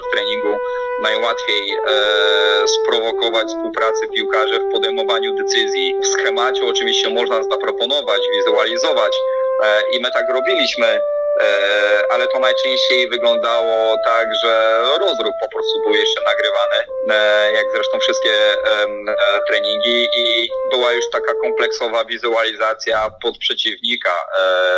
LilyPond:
\new Staff \with { instrumentName = "horn" } { \time 4/4 \tempo 4 = 88 b'2~ b'8 a'16 g'16 a'4~ | a'8 g'16 f'16 e'8 a'8 g'2~ | g'2.~ g'8. b'16~ | b'8. c''2 e''4 d''16~ |
d''4~ d''16 c''2 d''8 e''16~ | e''2~ e''8. a'4 d''16~ | d''8. c''2.~ c''16 | d''2 c''8 ais'8 a'4 | }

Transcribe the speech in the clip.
w treningu najłatwiej e, sprowokować współpracę piłkarzy w podejmowaniu decyzji. W schemacie oczywiście można zaproponować, wizualizować e, i my tak robiliśmy ale to najczęściej wyglądało tak, że rozruch po prostu był jeszcze nagrywany, e, jak zresztą wszystkie e, treningi i była już taka kompleksowa wizualizacja pod przeciwnika,